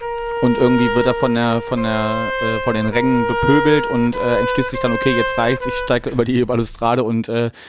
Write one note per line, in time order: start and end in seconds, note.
0.00 1.75 A#4
1.75 2.91 C5
2.91 4.09 A#4
4.13 4.71 B4
4.73 5.60 C5
5.60 5.89 B4